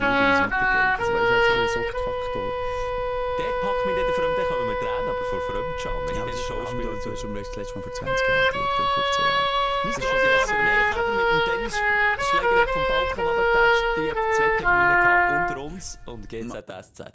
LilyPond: \new Staff \with { instrumentName = "oboe" } { \time 4/4 \tempo 4 = 123 cis'4 fis'4 ais'2 | b'1~ | b'1~ | b'1~ |
b'8 c''4 cis''2~ cis''8~ | cis''8 c''4 gis'4 ais'4. | gis'4 cis''8 ais'8 c''4 ais'4~ | ais'4 a'4 f'2 | }